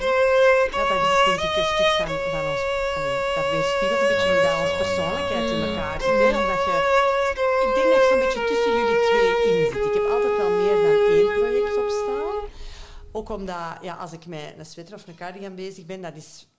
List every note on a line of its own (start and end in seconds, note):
0.00 0.68 C5
0.72 1.37 C#5
1.37 2.05 D#5
2.07 5.99 C#5
6.00 6.33 C5
6.33 7.35 C#5
7.35 8.35 C5
8.35 9.71 A#4
9.73 12.46 G#4